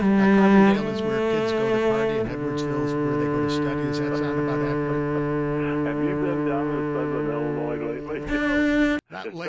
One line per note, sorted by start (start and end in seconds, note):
0.00 0.75 G3
0.75 2.25 A3
2.27 8.27 D3
8.28 8.99 D4